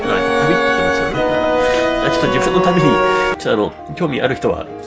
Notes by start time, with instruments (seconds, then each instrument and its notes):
0.00 double bass A#3, horn C#4, oboe C#5, violin F#5
1.12 double bass B3, horn D#4, oboe B4, violin D#5
1.72 horn E4
2.23 double bass F#3, horn F#4, violin C#5
2.80 oboe A#4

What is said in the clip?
だから旅って言ってますよね。だから、ちょっと自分の旅に、ちょっとあの、興味ある人は